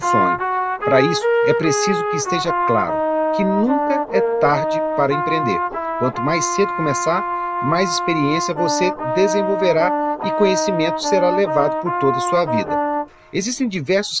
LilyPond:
\new Staff \with { instrumentName = "trombone" } { \time 4/4 \tempo 4 = 147 f'4 fis'4 gis'4 ais'4 | gis'4. fis'8 f'4 dis'4~ | dis'4 d'4 ais4 dis'4~ | dis'8 f'4. e'4 f'4~ |
f'1~ | f'4 d'4 dis'2 | d'4 dis'2 d'4 | dis'4 f'4. dis'8 d'4 | }